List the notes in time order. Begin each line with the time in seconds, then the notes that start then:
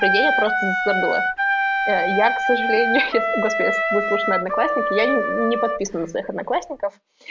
0.00 G5
0.46 F#5
1.36 G5
3.11 E5
4.49 D5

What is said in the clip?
людей я просто забыла. Э, я, к сожалению, если, господи, если вы слушаете одноклассники, я не, не подписана на своих одноклассников,